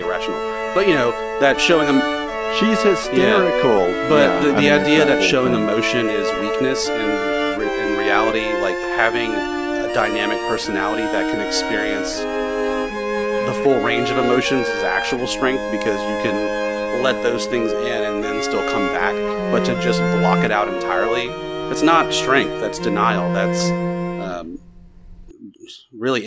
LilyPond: <<
  \new Staff \with { instrumentName = "violin" } { \time 4/4 \tempo 4 = 79 e''2 fis''4 e''4 | d''4 e''4 fis''4 e''4~ | e''4 f''4 g''4 a''4~ | a''4 ais''4 fis''2 |
gis''2 f''4 g''4 | gis''2. dis''4 | f''4 dis''4 f''4 cis''4 | dis''2 c''2 | }
  \new Staff \with { instrumentName = "violin" } { \time 4/4 cis''2 d''4 cis''4 | b'4 a'2 cis''4~ | cis''4 d''4 c''2 | d''2 ais'2 |
gis'4 c''4 cis''2 | c''1 | cis''4 c''2 ais'4~ | ais'1 | }
  \new Staff \with { instrumentName = "horn" } { \time 4/4 a'1 | fis'4 e'4 d'4 e'4 | a'2 g'4 f'4~ | f'2 dis'2~ |
dis'4 gis'2 ais'4 | dis'2. gis'4~ | gis'2 a'4 f'4 | fis'2 f'2 | }
  \new Staff \with { instrumentName = "cello" } { \time 4/4 a2 d'4 a4 | b4 cis'4 d'4 a4~ | a4 d'4 e'4 f'4 | d'4 ais4 dis'4 cis'4 |
c'4 gis4 cis'4 ais4 | gis1 | cis'4 gis8 fis8 f4 ais4 | dis2 f2 | }
>>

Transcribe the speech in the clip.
irrational, but you know that showing them She's hysterical. Yeah. But yeah, the, the mean, idea that, that showing thing. emotion is weakness and re- in reality, like having a dynamic personality that can experience the full range of emotions is actual strength because you can let those things in and then still come back. But to just block it out entirely, that's not strength. That's denial. That's um, really